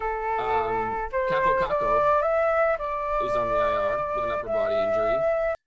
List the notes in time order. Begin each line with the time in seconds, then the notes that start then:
0.00 A4
1.12 C5
1.68 D5
2.21 E5
2.78 D5
4.45 E5